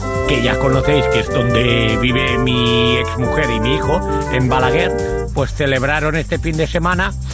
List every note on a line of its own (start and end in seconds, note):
0.00 0.22 C4
0.00 0.43 C4
0.00 0.42 G4
0.00 0.82 E5
0.22 0.41 D4
0.41 0.62 C4
0.41 0.84 G4
0.41 1.25 C5
0.62 0.83 A#3
0.82 1.26 A3
0.82 1.24 A4
0.82 1.23 F5
1.24 1.68 B3
1.24 2.07 G4
1.24 1.65 D5
1.24 1.66 D5
1.65 2.06 C4
1.65 1.85 C5
1.65 2.07 E5
1.85 2.06 B4
2.06 2.27 F3
2.06 2.48 F4
2.06 3.83 A4
2.06 2.49 D5
2.30 2.49 G3
2.48 3.22 A3
2.48 3.20 E4
2.48 3.19 C#5
3.19 3.64 F#3
3.19 4.46 D4
3.19 3.61 D5
3.61 4.05 G3
3.61 3.81 C5
3.83 4.26 G4
3.83 4.03 B4
4.05 4.45 D3
4.05 4.25 A4
4.25 4.47 F#4
4.25 4.46 B4
4.45 5.28 G3
4.45 5.29 A#3
4.45 5.30 D4
4.45 5.30 G4